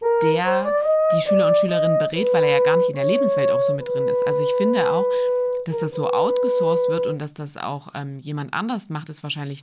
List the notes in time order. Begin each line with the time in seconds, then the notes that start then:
0.01 A#4
0.44 C5
0.64 D5
0.82 D#5
1.26 D5
1.68 D#5
2.12 B4
2.93 C#5
3.79 B4
5.70 A#4
5.92 B4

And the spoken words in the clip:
der die Schüler und Schülerinnen berät, weil er ja gar nicht in der Lebenswelt auch so mit drin ist. Also ich finde auch, dass das so outgesourced wird und dass das auch ähm, jemand anders macht, ist wahrscheinlich